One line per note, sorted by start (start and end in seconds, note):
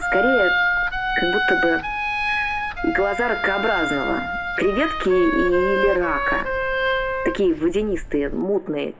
0.00 0.91 F5
0.91 1.82 F#5
1.82 2.74 G#5
2.76 4.61 F5
4.61 5.07 D#5
5.09 5.51 C#5
5.51 5.97 C5
6.01 6.44 C#5
6.44 7.36 C5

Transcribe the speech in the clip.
скорее как будто бы глаза ракообразного, креветки или рака. Такие водянистые, мутные,